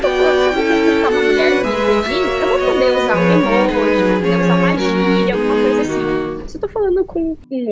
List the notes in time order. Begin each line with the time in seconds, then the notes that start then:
0.00 B3 F#4 D5 G5
0.52 C#4 E4 A4
1.09 D4 F#4 F#5
1.36 B4
1.63 G#3 G#4 E5
2.05 A#3 F#4 C#5
2.59 B3 D#5
2.88 B4
3.13 F3 G#4 C#5
3.41 G3 D#4 A#4
3.67 G#3 G#4 B4
3.97 F#3
4.20 F3 C#4 C#5
4.77 F#3 F#4 A#4
5.31 G#3 B3 D#4 G#4
5.84 D#3 A#3 F#4